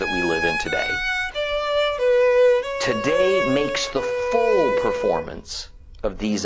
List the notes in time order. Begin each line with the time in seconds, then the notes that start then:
0.00 G#5
0.65 F#5
1.34 D5
1.98 B4
2.62 C#5
3.95 B4